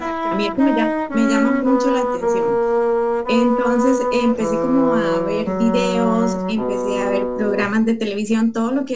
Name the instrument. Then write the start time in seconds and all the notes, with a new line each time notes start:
bassoon
0.00 E4
0.58 D#4
1.09 C#4
1.64 B3
2.20 A#3
3.24 B3
4.38 E3
5.44 F#3
6.56 B2